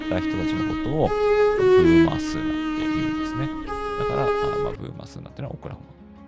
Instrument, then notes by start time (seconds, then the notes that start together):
viola
0.00 D#4
1.06 G#4
1.58 F#4
1.84 E4
2.07 D#4
3.67 G#4